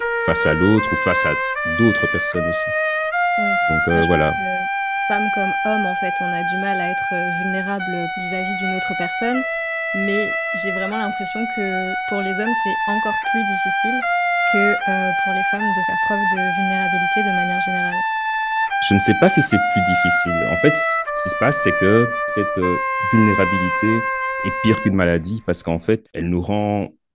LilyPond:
\new Staff \with { instrumentName = "trumpet" } { \time 4/4 \tempo 4 = 77 ais'4 c''4 d''4 dis''4 | f''4 g''2.~ | g''2 fis''2 | e''2 fis''2 |
a''4 g''4 f''4 g''4 | a''4 g''2 a''4 | g''4 f''4 e''4 d''4~ | d''4 c''2. | }